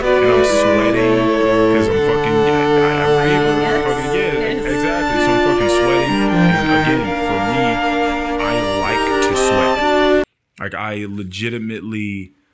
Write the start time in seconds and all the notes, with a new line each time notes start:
0.00 B3 F#4 B4 D5
0.25 A3
0.48 G#3 E4
0.93 A3 A4 C#5
1.42 A2
1.88 D3 D4 F#5
4.66 D4 A5
5.12 F4 D5
5.59 A#3 A#5
6.06 G3 D4 A#4
6.28 F3 G5
6.53 D#3 D#4
6.97 A#3 D4
7.04 F5
8.38 D5 A#5
8.86 D#4 G4 A#4
9.09 D4
9.32 C4 D#5 A5
9.75 D4 D5
9.81 F#4